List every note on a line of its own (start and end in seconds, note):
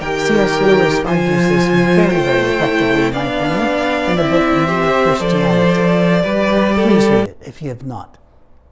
0.00 1.04 D#3
0.00 1.06 G4
0.00 1.04 A#4
0.00 1.03 G5
1.04 2.07 F3
1.04 2.61 F4
1.04 3.11 C5
1.04 2.09 G#5
2.09 3.12 A3
2.09 3.12 G5
2.61 3.13 E4
3.12 4.16 B3
3.12 4.17 D4
3.12 4.66 D5
3.12 4.16 F5
4.16 5.20 C4
4.16 4.66 E4
4.16 5.20 E5
4.66 5.18 G4
4.66 6.22 C5
5.19 6.23 F3
5.19 6.22 A4
5.19 7.26 D5
6.23 7.26 G3
6.23 7.26 G4
6.23 6.74 B4
6.75 7.26 A4